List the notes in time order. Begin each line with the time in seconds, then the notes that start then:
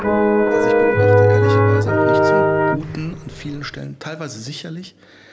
0.00 G#3 D#4 B4
0.48 A#3
0.93 G#2 B3 G#4
1.39 C#4
1.85 D#3 D#4 G4 A#4